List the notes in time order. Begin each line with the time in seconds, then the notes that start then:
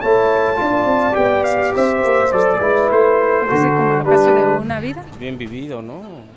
0.00 A3 E4 C#5 A5
0.56 D4 F4 D5
0.84 C4
1.12 B3 G4 G5
1.43 F5
1.75 C4 C5 E5
2.04 A#3
2.32 F#3 A4 D5
2.57 G#3 E4 B4
2.90 A3 C5
3.47 D3 F#4 A4
4.03 G3 D4 G4 B4